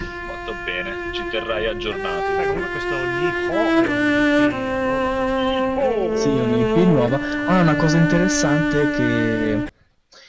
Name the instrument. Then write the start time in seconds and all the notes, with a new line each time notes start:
cello
0.00 F4
1.91 G4
2.59 F4
3.52 E4
3.87 D4
4.51 C4
5.82 A3
7.08 D4